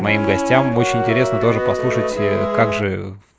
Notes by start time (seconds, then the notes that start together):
0.00 E4 C#5 G#5
0.07 C#4
0.72 A#3 F#4 F#5
1.08 E5
1.43 B3 B4 D#5
1.76 A3
2.13 G#3 G#4 E5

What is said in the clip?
моим гостям. Очень интересно тоже послушать, э, как же